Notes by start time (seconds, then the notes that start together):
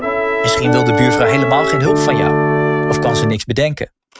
0.00 C#4 E4 A4 E5
0.63 D4 F#5
1.20 A3 C#4 E5
1.52 G4
1.82 D3 A3 F#4 D5